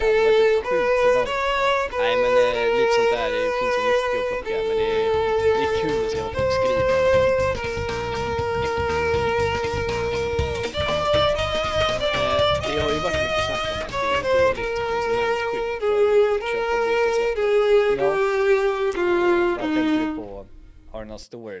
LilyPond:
\new Staff \with { instrumentName = "violin" } { \time 4/4 \tempo 4 = 95 a'4 b'4 cis''4 b'4 | ais'4 b'2 a'4~ | a'2 c''2 | ais'1~ |
ais'4 d''4 dis''4 d''4 | dis''2 cis''8 c''8 ais'4~ | ais'4 gis'4 ais'4. gis'8~ | gis'8 g'4. f'4 dis'4 | }